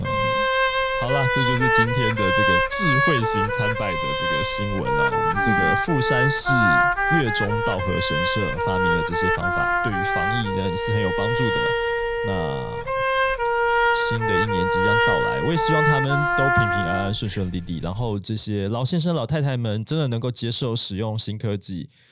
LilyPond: \new Staff \with { instrumentName = "oboe" } { \time 4/4 \tempo 4 = 112 c''2 b'4 a'8 b'8 | c''4 cis''4 a'8 b'8 c''4~ | c''4 ais'8 a'8 g'4 a'4 | f'4 g'8 gis'8 ais'8 c''4. |
ais'4 a'8 f'4 g'4 ais'8~ | ais'1 | c''4 ais'4. a'8 ais'4~ | ais'4 a'4 f'2 | }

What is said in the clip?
对，好了，这就是今天的这个智慧型参拜的这个新闻啊。我们这个富山市月中道和神社发明了这些方法，对于防疫呢也是很有帮助的。那。新的一年即将到来，我也希望他们都平平安安、顺顺利利。然后这些老先生、老太太们真的能够接受使用新科技。